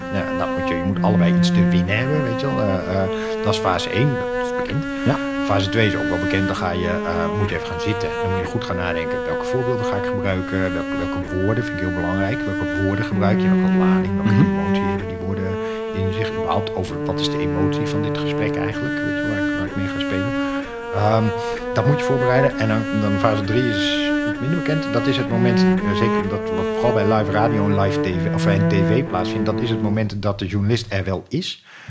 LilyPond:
\new Staff \with { instrumentName = "cello" } { \time 4/4 \tempo 4 = 64 c'4 f4 c'4 a4 | b4 cis'4 d'4 gis4 | ais4 b2 cis'4 | d'2 fis4 g4 |
a2 d2 | d'4 cis'4 ais4 b4 | cis'4 d'4 cis'4 fis8 gis8 | a4 d4 e4 a,4 | }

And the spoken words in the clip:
Nou, dat moet je, je moet allebei iets te winnen hebben, weet je wel. Eh, eh, dat is fase één, dat is bekend. Ja. Fase 2 is ook wel bekend. Dan ga je, eh, moet je even gaan zitten. Dan moet je goed gaan nadenken. Welke voorbeelden ga ik gebruiken? Welke, welke woorden vind ik heel belangrijk? Welke woorden gebruik je? Welke lading? Welke emotie hebben die woorden in zich? Überhaupt over wat is de emotie van dit gesprek eigenlijk? Weet je waar ik, waar ik mee ga spelen? Ehm, dat moet je voorbereiden. En dan, dan fase 3 is iets minder bekend. Dat is het moment, eh, zeker dat wat vooral bij live radio en live tv of en tv plaatsvindt. Dat is het moment dat de journalist er wel is,